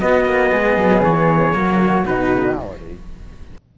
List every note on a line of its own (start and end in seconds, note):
0.00 0.25 B3
0.00 1.52 B3
0.00 0.52 F#4
0.00 1.03 D#5
0.25 0.51 A#3
0.52 0.76 G#3
0.52 1.54 G#4
0.76 1.02 F#3
1.02 1.53 E3
1.02 2.06 C#5
1.52 2.04 F#3
1.52 2.04 A#3
1.52 2.58 F#4
2.04 2.55 B2
2.04 2.56 D#4
2.04 2.57 B4